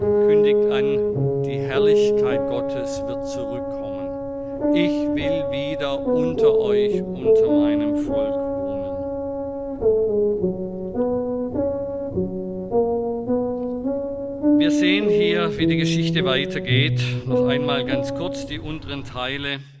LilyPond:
\new Staff \with { instrumentName = "tuba" } { \time 4/4 \tempo 4 = 104 gis2 cis4 gis4 | cis'1 | d'4 cis'4. b8 a8 gis8 | fis8 a8 d'4 cis'2~ |
cis'4 a8 gis8 fis4 b4 | cis'4 fis4 ais4 b4 | cis'4 d'4 gis4 e4 | fis4 b,4 b4 cis'4 | }